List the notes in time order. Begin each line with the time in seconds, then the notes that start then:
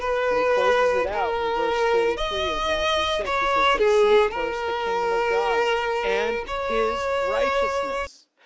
0.00 B4
1.12 A#4
2.17 D#5
3.25 C#5
3.78 G#4
4.31 A#4
6.47 C#5